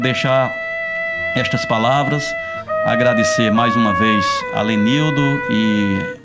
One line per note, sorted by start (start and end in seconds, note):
0.00 2.65 E5
2.66 3.54 D#5
3.54 4.40 C#5
4.40 6.16 B4